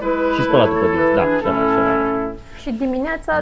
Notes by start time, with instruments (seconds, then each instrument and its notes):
0.00 bassoon G#3, clarinet E4, oboe B4, flute B4
0.47 bassoon A3, flute C#5
0.75 oboe A4
0.95 bassoon E3, flute B4
1.18 clarinet D4, oboe G#4
1.39 bassoon A2, clarinet C#4, oboe E4, flute A4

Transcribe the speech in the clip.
Și spălatul pe dinți, da, și ăla, și ăla. Și dimineața, Da.